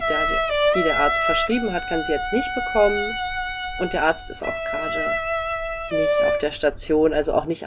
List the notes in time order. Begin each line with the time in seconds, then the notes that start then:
0.00 E5
0.49 D5
0.74 E5
1.50 F#5
4.43 E5
5.90 D5